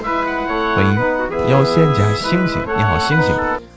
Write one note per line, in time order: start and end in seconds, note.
0.00 0.46 G#3
0.00 0.95 E4
0.00 0.47 B4
0.00 0.25 E5
0.25 1.29 F#5
0.47 0.93 A3
0.47 0.93 C#5
0.94 1.28 B3
0.94 1.30 D#4
0.94 1.18 B4
1.19 1.30 F#4
1.28 2.19 E3
1.28 2.21 B3
1.28 2.22 G#4
1.28 2.67 E5
2.19 2.64 G#3
2.19 2.67 E4
2.19 2.66 B4
2.64 3.10 A3
2.64 3.12 A4
2.64 3.10 C#5
2.64 3.59 F#5
3.10 3.59 B3
3.10 3.58 D#4
3.10 3.33 B4
3.37 3.59 A4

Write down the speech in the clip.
欢迎妖仙家星星，你好星星。